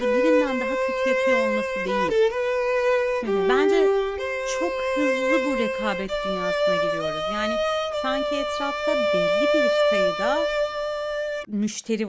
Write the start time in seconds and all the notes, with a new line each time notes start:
0.00 B4
0.46 C5
1.86 B4
2.09 A4
2.30 B4
3.26 G4
4.18 C5
6.08 D5
7.00 D#5
7.93 D5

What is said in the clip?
da birinden daha kötü yapıyor olması değil. Hı hı. Bence çok hızlı bu rekabet dünyasına giriyoruz. Yani sanki etrafta belli bir sayıda müşteri